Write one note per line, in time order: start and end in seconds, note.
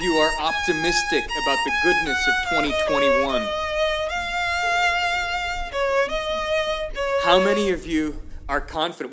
0.00 0.41 A#5
0.46 1.27 G#5
1.28 1.67 A#5
1.67 2.05 G#5
2.05 2.45 F#5
2.45 2.65 F5
2.69 2.87 D#5
2.87 3.27 C#5
3.29 4.09 D#5
4.09 5.71 F5
5.72 6.08 C#5
6.08 6.89 D#5
6.95 7.76 C#5